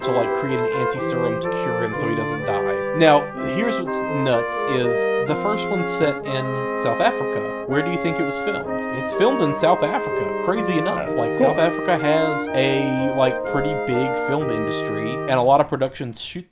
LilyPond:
<<
  \new Staff \with { instrumentName = "trumpet" } { \time 4/4 \tempo 4 = 125 c''2. d''4~ | d''2. e''4 | c''4 d''4 dis''4 f''4~ | f''4 dis''2. |
f''2 dis''4 cis''4 | c''2 d''4 dis''4~ | dis''4 f''4 g''2 | f''2 dis''2 | }
  \new Staff \with { instrumentName = "horn" } { \time 4/4 g'4 a'8 b'8 c''2 | b'8 a'8 b'2 c''4 | g'8 a'8 ais'2~ ais'8 gis'8~ | gis'1~ |
gis'2. ais'4 | gis'2. g'4 | ais'2. c''4~ | c''4 ais'2. | }
  \new Staff \with { instrumentName = "trombone" } { \time 4/4 e'4. f'8 g'4 a'4 | f'4 g'2. | dis'4 f'4 ais4 c'4 | cis'4 c'2. |
cis'2 dis'2~ | dis'2 f'4 ais4 | g'4 f'4 dis'2~ | dis'4 d'4 g'2 | }
  \new Staff \with { instrumentName = "tuba" } { \time 4/4 c'8 b8 a4 e4 f4 | d4 g2 c'4~ | c'4 ais8 gis8 g4 f4~ | f8 cis8 gis2. |
cis'2 c'4 g4 | gis4 g4 f4 dis4 | dis'4 d'4 dis'8 d'8 c'8 ais8 | gis4 ais4 dis2 | }
>>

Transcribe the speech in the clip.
to like create an anti-serum to cure him so he doesn't die. Now, here's what's nuts is the first one set in South Africa. Where do you think it was filmed? It's filmed in South Africa. Crazy enough. like cool. South Africa has a like pretty big film industry and a lot of productions shoot